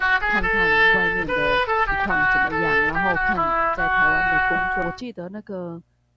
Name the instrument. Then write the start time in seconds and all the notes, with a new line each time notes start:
oboe
0.00 F#4
0.21 G#4
0.42 A4
1.28 B4
1.67 A4
1.87 G4
2.08 F#4
2.50 A4
2.94 G4
3.14 F#4
3.36 E4
3.76 F#4